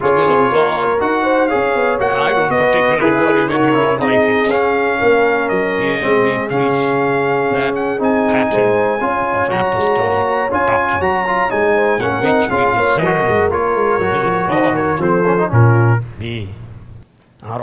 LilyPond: <<
  \new Staff \with { instrumentName = "trumpet" } { \time 4/4 \tempo 4 = 120 cis''2 fis''4 f''4 | fis''4 dis''4 b'4 cis''4 | dis''4 f''2 dis''4~ | dis''4 f''2~ f''8 fis''8 |
gis''2. ais''4~ | ais''4 gis''4 ais''4 gis''4 | fis''4 f''4 dis''4 cis''4~ | cis''4 dis''8 cis''8 c''4 ais'4 | }
  \new Staff \with { instrumentName = "horn" } { \time 4/4 gis'4 ais'4. c''8 cis''4~ | cis''4 b'4 ais'16 e''16 gis'8 ais'4 | gis'2 ais'2 | gis'1~ |
gis'4 c''4 cis''2~ | cis''2.~ cis''8 c''8 | ais'4 gis'8 cis''8 ais'2~ | ais'4 c''8 ais'8 a'4 f'4 | }
  \new Staff \with { instrumentName = "trombone" } { \time 4/4 f'2 fis'4 gis'4 | fis'2 gis'4 fis'8 e'8 | dis'4 cis'2. | c'4 cis'2. |
dis'2 f'4 fis'4~ | fis'4 f'4 fis'8 f'8 dis'4 | cis'8 dis'8 f'4 fis'4 f'4 | fis'2 c'8 cis'16 dis'16 cis'4 | }
  \new Staff \with { instrumentName = "tuba" } { \time 4/4 cis'8 c'8 ais4 dis'4 cis'8 b8 | ais4 b4 e'4 dis'8 cis'8 | c'4 cis'4 ais4 fis4 | gis4 cis2 cis'4 |
c'4 gis4 cis'4 fis8 gis8 | ais4 cis'4 fis4 gis4 | ais8 c'8 cis'8 ais8 fis8 gis8 ais8 gis8 | fis8 f8 dis4 f4 ais,4 | }
>>